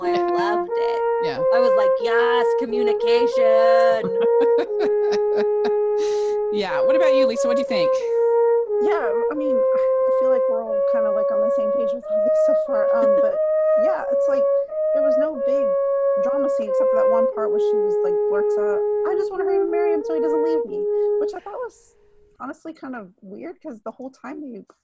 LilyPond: \new Staff \with { instrumentName = "horn" } { \time 4/4 \tempo 4 = 90 f'4 ais'4 c''4 ais'4 | gis'8 ais'8 c''4 ais'4 gis'4~ | gis'2 c''4 cis''8 c''8 | ais'4 gis'8 ais'8 c''2 |
cis''2 dis''4 cis''4 | dis''4 cis''4 dis''4 cis''4~ | cis''4 c''4 gis'2~ | gis'4 g'8 gis'8 ais'4 gis'4 | }